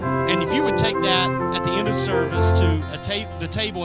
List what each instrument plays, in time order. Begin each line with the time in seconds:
0.00 tuba C3, trombone E4, horn G4, trumpet C5
0.24 tuba E3
0.46 tuba G3, trombone D4, trumpet B4
0.70 tuba F3
0.92 tuba E3, trombone C4, trumpet C5
1.15 tuba C3
1.38 tuba F3, horn F4, trumpet A4
1.84 tuba C3, trumpet G4
2.07 trombone A#3, horn E4
2.28 tuba F2, trombone A3, horn C4, trumpet F4